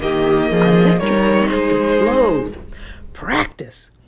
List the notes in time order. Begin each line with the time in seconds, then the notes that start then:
0.00 D#3 A#3 G4 D#5
0.50 F3 G#4
0.99 G3 D#4 A#4 C#5
1.48 G#3 G#4 C5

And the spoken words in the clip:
Electric laughter flowed. Practice,